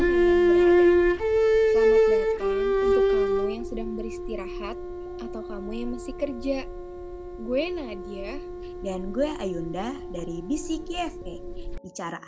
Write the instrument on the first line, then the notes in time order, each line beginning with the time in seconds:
viola
0.00 F4
1.19 A4
2.39 G4
3.52 F4